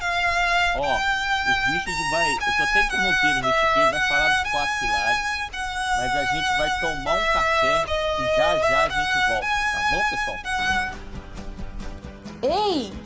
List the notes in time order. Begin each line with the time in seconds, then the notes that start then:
0.00 F5
0.82 G5
1.86 A#5
2.40 G#5
2.89 F#5
3.43 E5
3.92 F#5
4.44 G#5
5.52 F#5
7.06 E5
7.87 D#5
8.62 E5
8.89 F#5
9.41 G#5
10.43 F#5